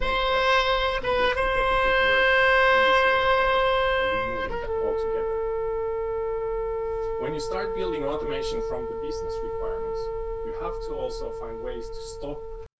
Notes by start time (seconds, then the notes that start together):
0.00 C5
1.03 B4
1.35 C5
4.49 A#4
4.66 A4